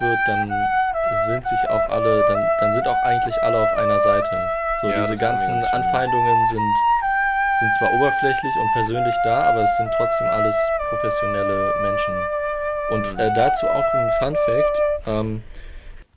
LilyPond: \new Staff \with { instrumentName = "flute" } { \time 4/4 \tempo 4 = 128 g''4 fis''4 e''4 fis''8 e''8 | d''4 e''4 fis''4 e''4 | d''4 e''2 fis''4~ | fis''4 a''4 ais''4 g''4~ |
g''2 a''4 f''4~ | f''4 e''2 d''4~ | d''1 | fis''4 e''4. d''4. | }